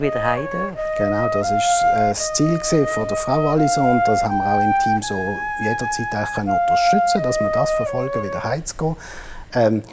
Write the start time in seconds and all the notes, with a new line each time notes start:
0.00 D#5
0.34 C#5
0.74 D#5
1.42 F5
2.16 D#5
3.56 F5
4.28 G5
5.01 G#5
6.45 F5
7.17 D#5
7.85 C#5